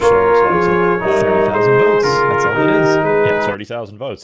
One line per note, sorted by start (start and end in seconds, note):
0.00 0.49 A#3
0.00 1.00 F4
0.00 0.50 A#4
0.00 1.53 C#5
0.49 1.00 F3
0.49 1.01 G#4
1.00 1.52 G3
1.00 2.01 D#4
1.00 1.52 A#4
1.52 2.03 G#3
1.52 2.53 G#4
1.52 2.03 C5
2.02 2.54 C#3
2.02 2.53 F4
2.02 3.04 A#4
2.53 3.02 D#3
2.53 3.55 D#4
2.53 3.04 G4
3.02 3.53 G#3
3.02 3.55 G#4
3.02 3.55 B4